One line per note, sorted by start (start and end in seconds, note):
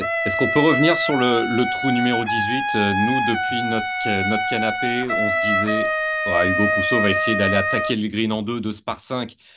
0.00 1.11 E5
1.11 2.24 F#5
2.25 3.33 G#5
3.33 5.03 F#5
5.08 5.65 E5
5.66 7.92 D#5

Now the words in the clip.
Est-ce qu'on peut revenir sur le, le trou numéro 18 Euh, Nous, depuis notre, notre canapé, on se disait Ouais, Hugo Cousso va essayer d'aller attaquer le green en deux, deux par 5.